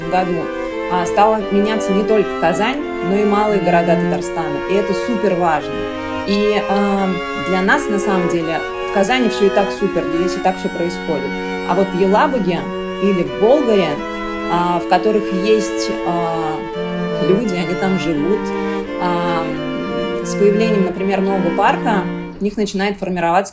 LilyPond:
<<
  \new Staff \with { instrumentName = "violin" } { \time 4/4 \tempo 4 = 86 c''2 d''4 e''4 | f''2 cis''2 | dis''2 f''4 cis''4 | fis''8 gis''2 fis''4.~ |
fis''2 cis''4 d''4 | e''4 cis''2. | d''4 f''4 ais'4 c''4 | d''4 c''4 ais'2 | }
  \new Staff \with { instrumentName = "violin" } { \time 4/4 g'4 a'4 g'2 | f'8 g'8 a'4 ais'2 | gis'8 ais'8 c''4 cis''4 gis'4 | cis''4 dis''4 cis''4 ais'4~ |
ais'2. b'4~ | b'4 a'2.~ | a'2 g'4 f'4~ | f'2~ f'8 e'8 f'4 | }
  \new Staff \with { instrumentName = "viola" } { \time 4/4 e'2 d'4 c'4~ | c'4 f'2. | dis'4 gis'2 f'4 | fis'2 f'4 cis'4~ |
cis'2 fis'2 | e'1 | a4 d'4. dis'8 d'8 c'8~ | c'8 ais4 a8 ais8 c'8 d'4 | }
  \new Staff \with { instrumentName = "cello" } { \time 4/4 c'8 b8 a4 b4 c'8 ais8 | a4 f4 ais2 | c'4 gis4 cis'4. b8 | ais4 b4 cis'4 fis4~ |
fis2. b4 | gis4 a2. | f8 e8 d4 g4 a4 | ais4 f4 g4 f4 | }
>>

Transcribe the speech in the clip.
году, стала меняться не только Казань, но и малые города Татарстана. И это супер важно. И для нас, на самом деле, Казани все и так супер, здесь и так все происходит. А вот в Елабуге или в Болгаре, в которых есть люди, они там живут, с появлением, например, нового парка у них начинает формироваться